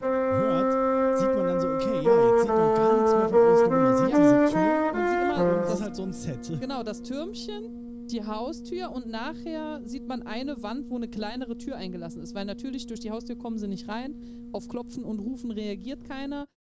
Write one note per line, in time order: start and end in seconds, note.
0.01 2.04 C4
2.04 2.45 A#3
2.46 3.28 A3
3.31 3.68 A#3
3.68 4.09 C4
4.10 4.51 D4
4.52 4.93 D#4
4.93 5.34 F4
5.36 5.76 F3
5.76 16.42 A#3